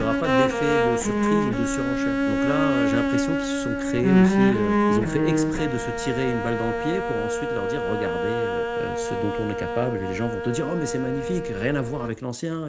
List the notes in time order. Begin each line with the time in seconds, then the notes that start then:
0.00 C#4
0.25 C4
0.50 A#3
1.04 G#3
1.52 C#4
4.03 F#3
4.27 G3
4.52 G#3
5.04 D#3
5.57 A#3